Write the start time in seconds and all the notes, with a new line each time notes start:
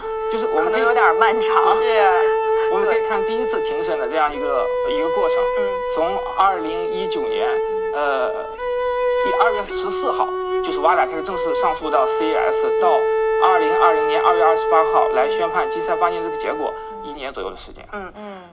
0.00 A4
4.33 B4
6.46 A4
8.58 B4
9.69 F#4
11.30 B4
11.81 A4